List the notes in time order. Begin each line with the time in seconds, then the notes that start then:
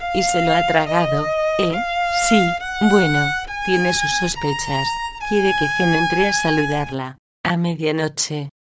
0.00 F5
0.86 D#5
1.72 F5
2.60 F#5
3.47 G#5
4.35 A#5
5.20 G#5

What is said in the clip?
Y se lo ha tragado, ¿eh? Sí, bueno, tiene sus sospechas. Quiere que Gen entre a saludarla, a medianoche.